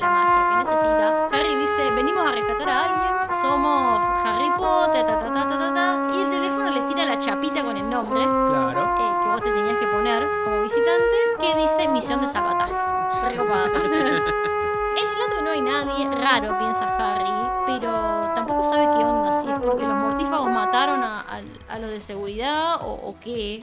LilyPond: \new Staff \with { instrumentName = "trombone" } { \time 4/4 \tempo 4 = 91 f'4 dis'4 gis'2 | fis'4 f'2 dis'4 | cis'1~ | cis'16 c'4 f'4 gis'4.~ gis'16~ |
gis'16 ais'4 dis'4 cis'8 f'8 fis'8.~ | fis'16 gis'2.~ gis'8. | cis'4 fis'2 e'4 | d'4. cis'16 b16 cis'4 fis'4 | }